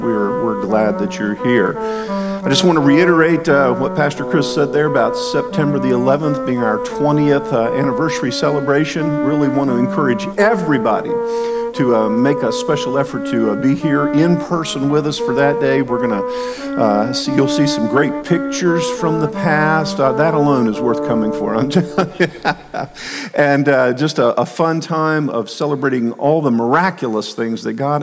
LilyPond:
\new Staff \with { instrumentName = "bassoon" } { \time 4/4 \tempo 4 = 87 b4 fis4 b8 a8 g8 fis8 | e4 fis4 b,4 b4 | g4 c'8 b8 a4 b4 | cis'4 d'4 g4 a4 |
ais4 b2 cis'4 | d'4 gis4 ais4 b4 | cis'4 d'4. cis'8 b8 a8 | g4 a4 d2 | }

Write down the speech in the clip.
we're, we're glad that you're here. Just want to reiterate uh, what Pastor Chris said there about September the 11th being our 20th uh, anniversary celebration. Really want to encourage everybody to uh, make a special effort to uh, be here in person with us for that day. We're going to uh, see, you'll see some great pictures from the past. Uh, that alone is worth coming for. and uh, just a, a, fun time of celebrating all the miraculous things that God